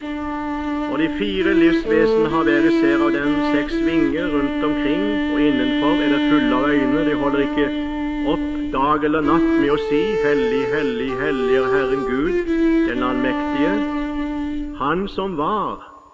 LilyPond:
\new Staff \with { instrumentName = "viola" } { \time 4/4 \tempo 4 = 130 d'2. e'4 | a4 e'2 d'4 | e'4 d'2.~ | d'1~ |
d'1 | e'4 a'2. | g'2~ g'8 f'8 e'4 | d'1 | }